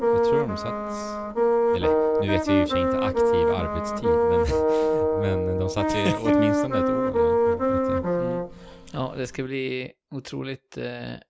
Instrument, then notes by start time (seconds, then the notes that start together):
bassoon
0.00 A#3
0.47 G#3
1.34 A#3
1.80 D#3
2.26 D#4
2.45 D4
2.69 C4
3.14 A#3
3.56 G#3
4.02 A#3
4.47 D#3
5.76 D#4
6.24 D4
6.69 C4
7.13 A#3
7.58 C4
8.03 F3